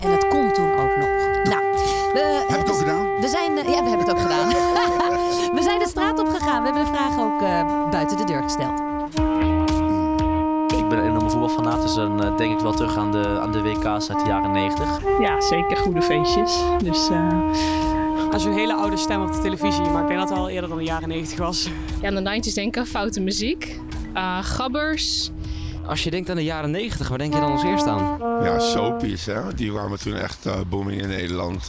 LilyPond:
\new Staff \with { instrumentName = "saxophone" } { \time 4/4 \tempo 4 = 66 g'1 | f'2~ f'8 dis'8 d'4~ | d'2 dis'2~ | dis'2.~ dis'8 d'8~ |
d'8 g'4 f'4 dis'4.~ | dis'4. d'4 dis'4.~ | dis'1~ | dis'2 d'4 ais4 | }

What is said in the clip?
En het kon toen ook nog. Nou, we, Heb ik ook gedaan. We zijn, eh, ja, we hebben het ook gedaan. we zijn de straat op gegaan. We hebben de vragen ook eh, buiten de deur gesteld. Ik ben een enorme voetbalfanaat, dus dan eh, denk ik wel terug aan de, aan de WK's uit de jaren 90. Ja, zeker goede feestjes. Dus eh, Als een hele oude stem op de televisie, maar ik denk dat het al eerder dan de jaren 90 was. Ja, in de 90s denken, foute muziek. Uh, gabbers. Als je denkt aan de jaren 90, waar denk je dan als eerste aan? Ja, soapies, hè? die kwamen toen echt eh, booming in Nederland.